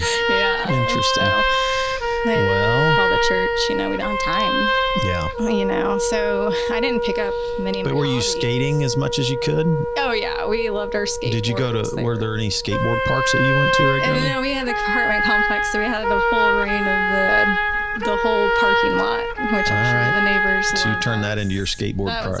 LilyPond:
\new Staff \with { instrumentName = "oboe" } { \time 4/4 \tempo 4 = 90 ais'4 c''2 ais'4~ | ais'2 c''2 | ais'1~ | ais'1~ |
ais'2. c''4~ | c''2 gis'2 | ais'4 gis'2 ais'4~ | ais'4 gis'2. | }